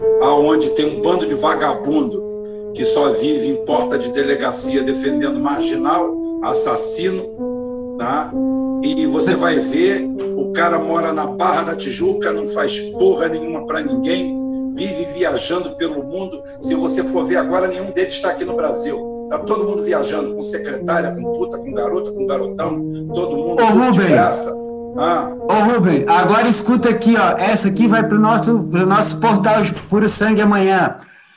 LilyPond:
\new Staff \with { instrumentName = "tuba" } { \time 4/4 \tempo 4 = 65 a4 gis2 a4 | b4 c'8 d'8 e'4 a4 | b4 c'2 g4~ | g4 gis4 ais4 c'4 |
cis'2 c'4 cis'4 | ais4 gis4. f8 ais8 gis8 | g8 dis8 ais2 b8 ais8 | gis4 ais4 dis2 | }